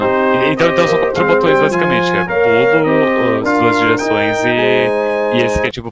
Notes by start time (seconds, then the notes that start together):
0.00 C4 D#4 G4 C5
0.56 G4 C5 D#5
0.85 A#3
1.14 G#3 C4 F5
1.44 G3 G5
1.70 F3 F4 G#5
2.26 A#3 A#4 C#5 F5
2.83 C4 G4 C5 D#5
3.40 D4 F4 A#4 F5
3.98 D#4 G5
4.56 G#3 C5 G#5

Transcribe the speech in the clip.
né? Então, então são quatro botões basicamente, que é pulo, as duas direções e, e esse que é tipo